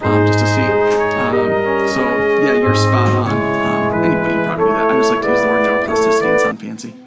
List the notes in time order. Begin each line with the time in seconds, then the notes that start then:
0.00 G#2 D#4 G#4 C5
0.66 G#3
0.98 C#5
1.29 G3 A#4 D#5
1.63 C#4
1.96 G#3 G#4
2.60 G#2 C4
2.93 F#4
3.25 C#3 G#3 E4 C#5
3.92 E3 B4
4.55 A3 C#5
5.20 G#3 B3 D5
5.88 A3 C#5
6.20 B3 D5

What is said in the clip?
um, just to see. Um, so yeah, you're spot on. Um, and but you probably knew that. I just like to use the word neuroplasticity and sound fancy.